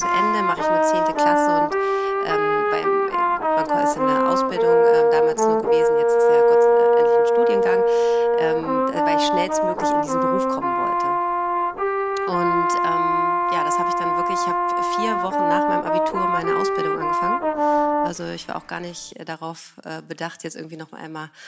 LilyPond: \new Staff \with { instrumentName = "trombone" } { \time 4/4 \tempo 4 = 106 f'4 dis'4 d'4 g'4 | gis'4 g'8 f'8 dis'8 d'8 c'4 | ais4. a8 ais2~ | ais2.~ ais16 c'8 d'16~ |
d'8. dis'8 d'8 c'4 f'4~ f'16~ | f'8. g'4 f'2~ f'16~ | f'2. d'4 | dis'8 f'8 g'4 f'8. dis'16 d'4 | }